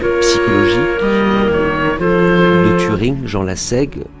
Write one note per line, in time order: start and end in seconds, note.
0.00 1.00 A#3
0.00 0.97 F4
0.00 1.98 A#4
0.00 1.00 C#5
0.97 1.48 G3
0.97 1.95 A#3
0.97 1.50 D#5
1.48 1.98 D#3
1.48 1.99 C#5
1.97 2.97 F3
1.97 2.96 F4
1.97 2.98 A4
1.97 2.98 C5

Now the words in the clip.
psychologique euh, de Turing, Jean Lassègue,